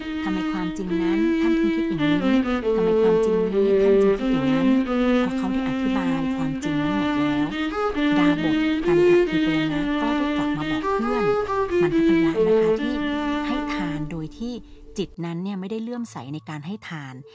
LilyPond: \new Staff \with { instrumentName = "viola" } { \time 4/4 \tempo 4 = 136 dis'2 e'2~ | e'8 d'8 c'8 b8 a2 | g4. c'4. b4 | c'2. d'4~ |
d'4 dis'8 gis'8 d'4 dis'4 | f'4 dis'4 d'2 | dis'8 g'8 gis'4 g'8 f'8 e'4 | a4 d'2. | }